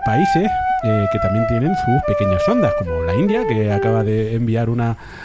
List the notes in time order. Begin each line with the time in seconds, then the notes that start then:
0.00 G5
0.41 F#5
0.80 E5
1.63 F#5
2.02 D5
2.85 B4
3.26 A4
3.69 G4